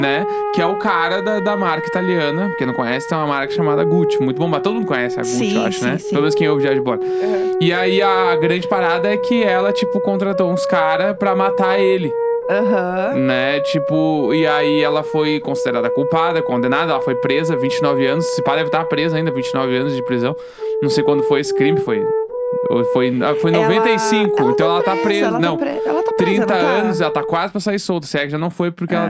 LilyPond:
\new Staff \with { instrumentName = "horn" } { \time 4/4 \tempo 4 = 70 gis'4 ais'2. | gis'4 fis'2 gis'4 | fis'4 ais'4 b'2 | cis''4 b'4 ais'8 b'8 cis''4~ |
cis''8 b'4 ais'8 b'2~ | b'1 | a'4 g'8 a'8 b'4 a'4 | gis'4 e'4 a'2 | }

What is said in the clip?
né? Que é o cara da, da marca italiana. Quem não conhece, tem uma marca chamada Gucci. Muito bom, mas todo mundo conhece a Gucci, Sim, eu acho, sim, né? sim. Pelo menos quem ouve Diário de Bordo. Aham. E aí a grande parada é que ela, tipo, contratou uns caras pra matar ele. Aham. né? Tipo, e aí ela foi considerada culpada, condenada, ela foi presa, 29 anos. Se pá, deve estar presa ainda, 29 anos de prisão. Não sei quando foi esse crime, foi. Foi, ah, foi Ela- 95, ela então ela tá presa. Ela não, tá, pre... ela tá presa, 30 não tá? anos, ela tá quase pra sair solta. Se é que já não foi porque ela É.